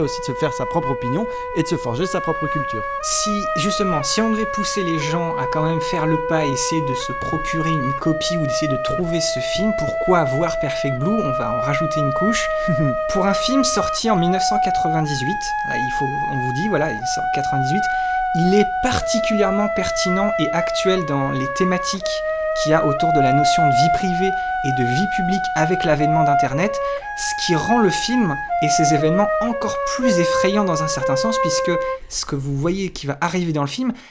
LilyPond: \new Staff \with { instrumentName = "flute" } { \time 4/4 \tempo 4 = 60 b'2 cis''4 dis''4 | cis''4 b'2 cis''4 | dis''4 e''2 dis''4~ | dis''2 fis''4 gis''4~ |
gis''4 fis''2 e''4~ | e''4 cis''4 dis''4 f''4 | fis''2 f''8 cis''8 gis''4~ | gis''8 f''8 dis''8 cis''8 c''8 cis''8 c''4 | }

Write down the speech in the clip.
aussi de se faire sa propre opinion et de se forger sa propre culture. Si, justement, si on devait pousser les gens à quand même faire le pas et essayer de se procurer une copie ou d'essayer de trouver ce film, pourquoi voir Perfect Blue? On va en rajouter une couche. Pour un film sorti en 1998, là, il faut, on vous dit, voilà, il sort en 98, il est particulièrement pertinent et actuel dans les thématiques qu'il y a autour de la notion de vie privée et de vie publique avec l'avènement d'Internet, ce qui rend le film et ses événements encore plus effrayants dans un certain sens, puisque ce que vous voyez qui va arriver dans le film,